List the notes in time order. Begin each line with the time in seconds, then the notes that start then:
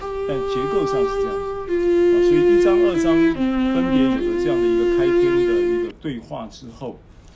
0.00 G4
1.68 F4
2.93 E4
3.35 C4
4.19 F4